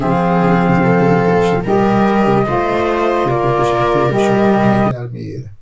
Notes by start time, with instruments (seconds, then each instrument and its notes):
0.00 cello F3, saxophone C4, viola G#4, flute F5
0.83 viola A4
1.63 cello G3, saxophone G4, viola A#4, flute D#5
2.46 cello A3, saxophone F4, viola C5
3.28 cello A#3, viola A#4, flute D5
4.09 cello G3, saxophone G4, flute D#5